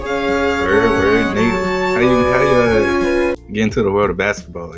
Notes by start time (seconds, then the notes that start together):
0.00 C#4 G#4 C#5 F5
0.68 A3 C#4 F#5
1.03 G#3
1.33 F#3 F#4 A5
1.99 B3 D5 G#5
2.71 C#4 F4 C#5
3.03 B4